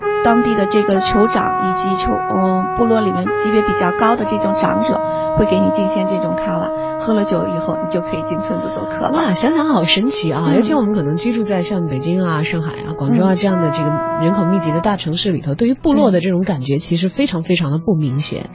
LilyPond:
\new Staff \with { instrumentName = "trombone" } { \time 4/4 \tempo 4 = 129 gis'2 fis'2~ | fis'2. gis'4~ | gis'4 dis'2.~ | dis'1~ |
dis'1~ | dis'4. gis'2~ gis'8~ | gis'1~ | gis'4 e'2. | }